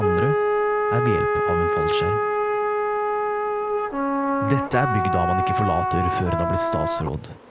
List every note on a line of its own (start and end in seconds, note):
0.00 3.91 G#4
3.91 4.70 C#4
4.72 6.25 F#4
6.25 7.04 E4